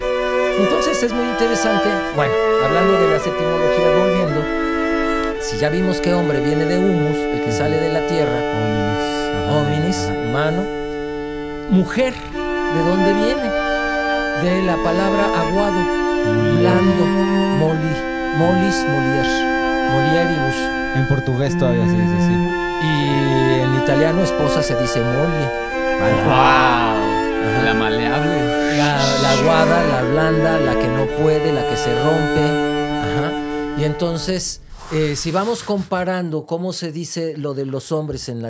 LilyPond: <<
  \new Staff \with { instrumentName = "violin" } { \time 4/4 \tempo 4 = 56 d''4 g''4 e''4 d''4 | e''4 fis''2.~ | fis''2.~ fis''8 a''8~ | a''8 g''4 a''2 ais''8~ |
ais''8 g''2.~ g''8 | a''2. g''4~ | g''4 a''8 g''8 fis''4 e''8 d''8 | cis''4 fis''2. | }
  \new Staff \with { instrumentName = "violin" } { \time 4/4 b'8 cis''8 d''4 cis''4 b'4 | a'1~ | a'2.~ a'8 d''8~ | d''4. cis''4 d''4.~ |
d''8 c''2.~ c''8~ | c''2 d''2 | c''8 ais'8 a'2 b'4 | a'1 | }
  \new Staff \with { instrumentName = "viola" } { \time 4/4 fis'4 b'4 a'8 g'8 fis'4 | e'4 d'2.~ | d'2.~ d'8 f'8~ | f'8 d'4 e'4 f'4.~ |
f'8 e'2.~ e'8 | f'1 | e'2 d'4 b4 | e'4 d'2. | }
  \new Staff \with { instrumentName = "cello" } { \time 4/4 b4 e'4 a4 b4 | cis'4 d'2 d4~ | d2.~ d8 d'8~ | d'8 ais4 a4 d'4 g8~ |
g8 c'2.~ c'8 | f4 f'8 e'8 d'8 c'8 ais4 | c'4 cis'4 d'4 gis4 | a4 d2. | }
>>